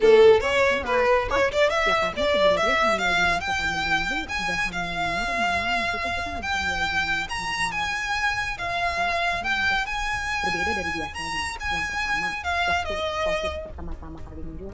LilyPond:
\new Staff \with { instrumentName = "violin" } { \time 4/4 \tempo 4 = 140 a'4 cis''4 b'4 cis''8 d''8 | e''4 d''4 e''4 f''4 | g''2 gis''4 f''4~ | f''2. g''4~ |
g''4 ais''4 gis''2 | f''2 g''4 gis''4~ | gis''2 ais''4 gis''4~ | gis''4 f''4 dis''2 | }